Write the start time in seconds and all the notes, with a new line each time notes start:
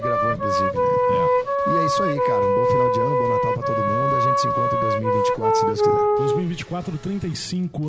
0.00 D5
0.37 C#5
0.73 B4
1.44 C#5
2.15 B4
3.58 C#5
5.01 B4
5.38 A4
5.74 G#4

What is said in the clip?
gravou, inclusive, né? É. E é isso aí, cara. Um bom final de ano, um bom Natal pra todo mundo. A gente se encontra em 2024, se Deus quiser. 2024, 35